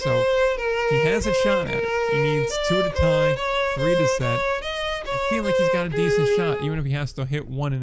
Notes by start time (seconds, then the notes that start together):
0.00 C5
0.57 A#4
1.23 C5
1.66 A#4
2.50 D5
2.95 C5
3.36 C#5
3.77 C5
4.21 C#5
4.61 D#5
5.05 C#5
5.43 C5
5.91 G#4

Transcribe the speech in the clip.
So he has a shot at it. He needs two to tie, three to set. I feel like he's got a decent shot, even if he has to hit one in